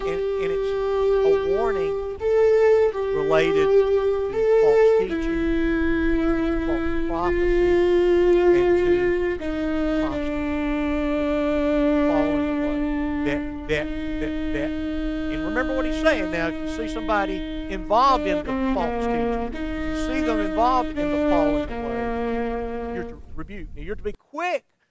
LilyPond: \new Staff \with { instrumentName = "viola" } { \time 4/4 \tempo 4 = 83 g'2. a'4 | g'2 a'4 e'4~ | e'2 f'2~ | f'4 dis'4 d'2~ |
d'2. dis'4~ | dis'1~ | dis'4 d'8 c'8 ais4 dis'4~ | dis'4 d'4 ais2 | }